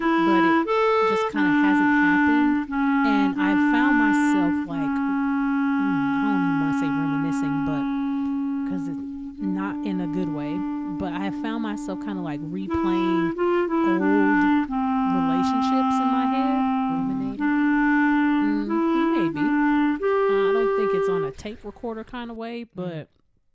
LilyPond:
\new Staff \with { instrumentName = "clarinet" } { \time 4/4 \tempo 4 = 90 e'4 a'4 d'2 | cis'4 d'2 cis'4~ | cis'1~ | cis'2 d'2~ |
d'2. e'4 | f'8 e'8 d'4 c'2~ | c'2 d'2 | e'4 d'4 g'2 | }